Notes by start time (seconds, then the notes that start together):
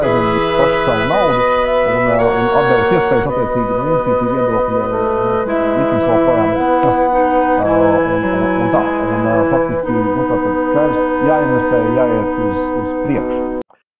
0.00 E3 G#4 B4 E5
1.09 B3 F#4 D#5
1.65 E5
2.17 A#3 C#5 F#5
3.26 B3 B4 D#5
4.90 A3
5.45 G#3 E4 E5
5.99 E3
6.55 B3 F#5
7.12 D#4
7.62 E3 E4 G#5
8.21 F#3
8.73 G#3
9.30 E3
9.81 B3 D#4 F#5
13.12 B2